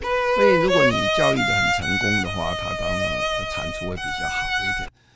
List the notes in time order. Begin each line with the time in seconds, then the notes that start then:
0.02 B4
0.68 C#5
0.90 D#5
1.36 F5
1.81 F#5
2.24 D#5
3.96 F#5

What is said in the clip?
所以如果你教育的很成功的话，他当然呃产出会比较好一点。